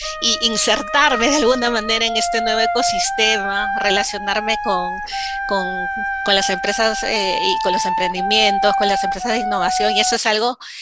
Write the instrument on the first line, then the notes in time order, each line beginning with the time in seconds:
flute
0.00 D#5
2.05 F5
3.03 G5
4.06 G#5
5.10 G5
7.11 A5
8.14 G5
9.17 F#5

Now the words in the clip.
e insertarme de alguna manera en este nuevo ecosistema, relacionarme con, con, con las empresas eh, y con los emprendimientos, con las empresas de innovación, y eso es algo